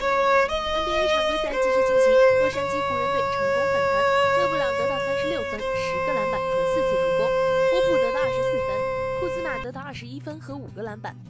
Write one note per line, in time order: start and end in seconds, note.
0.00 0.48 C#5
0.48 1.50 D#5
1.52 2.53 C5
2.53 5.58 C#5
5.59 9.64 C5